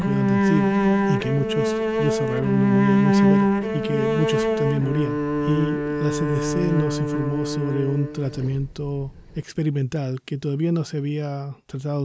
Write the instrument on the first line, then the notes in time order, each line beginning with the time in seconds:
cello
0.00 G3
1.22 A3
2.42 G3
3.62 A3
4.80 D3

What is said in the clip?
cuidado intensivo y que muchos desarrollaron una neumonía muy severa y que muchos también morían. Y la CDC nos informó sobre un tratamiento experimental que todavía no se había tratado